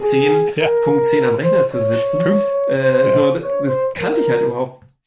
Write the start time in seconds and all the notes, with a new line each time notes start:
0.00 G#4
0.57 A#4
1.42 C5
1.70 C#5
2.79 C5
3.41 C#5
3.66 C5
3.98 A#4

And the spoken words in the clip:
10, ja. Punkt 10 am Rechner zu sitzen. Äh, ja. So, das kannte ich halt überhaupt